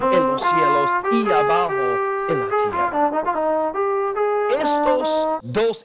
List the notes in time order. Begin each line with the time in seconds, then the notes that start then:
0.00 C4
0.43 F4
1.03 G4
1.25 G#4
1.68 G4
2.50 G#4
2.72 F4
2.92 D4
3.12 D#4
3.25 F4
3.34 D#4
3.73 G4
4.15 G#4
4.60 D4
4.99 D#4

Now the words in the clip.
en los cielos y abajo en la tierra. Estos dos